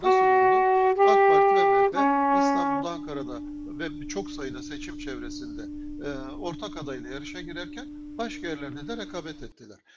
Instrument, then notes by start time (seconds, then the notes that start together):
saxophone
0.02 F#4
0.94 G4
1.92 C#4
2.83 D4